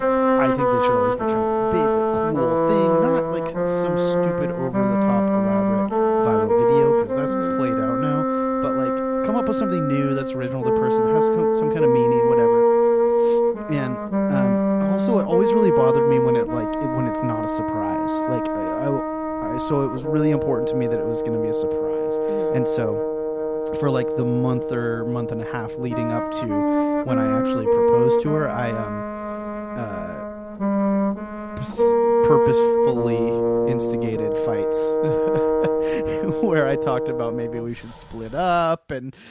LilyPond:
\new Staff \with { instrumentName = "bassoon" } { \time 4/4 \tempo 4 = 51 c'8 b8 a4 e4 f4 | g4 a8 ais8 c'2~ | c'4 a4 ais4. gis8 | g4 ais4 dis'2~ |
dis'4 dis2.~ | dis2 dis'8 d'8 c'8 ais8 | gis2 g8 gis8 ais4 | ais,4 dis2. | }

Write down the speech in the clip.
I think they should always be kind of big, like cool thing, not like some stupid, over the top, elaborate viral video because that's Mm-hmm. played out now. But like, come up with something new that's original to the person, has com- some kind of meaning, whatever. And um, also, it always really bothered me when it like it, when it's not a surprise. Like I, I, I so it was really important to me that it was going to be a surprise, and so for like the month or month and a half leading up to when I actually proposed to her, I um uh purposefully instigated fights where I talked about maybe we should split up and